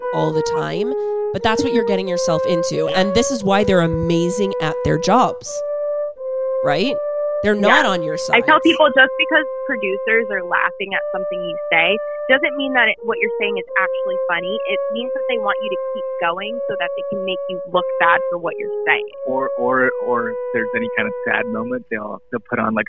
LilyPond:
\new Staff \with { instrumentName = "horn" } { \time 4/4 \tempo 4 = 88 b'8 ais'8 gis'4 ais'4 c''4 | cis''4 b'2. | d''4 c''4 d''4 c''4~ | c''1 |
d''2. ais'4 | c''4 cis''4 c''2 | cis''2 c''4 gis'4 | cis''4 b'2. | }